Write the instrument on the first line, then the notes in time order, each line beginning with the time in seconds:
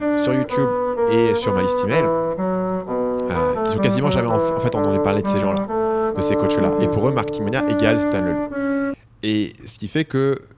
bassoon
0.00 D4
0.49 B3
0.96 A#3
1.41 B3
1.89 E3
2.36 F#3
2.86 B2
3.33 B3
3.54 A3
3.76 G3
4.01 F#3
4.27 E3
4.72 D3
5.23 G3
5.67 A3
6.13 D3
7.56 D4
8.49 C#4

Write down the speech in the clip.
sur YouTube et sur ma liste email, euh, ils ont quasiment jamais en fait entendu parler de ces gens-là, de ces coachs-là. Et mhm. pour eux, Marketing Mania égale Stan Leloup. Et ce qui fait que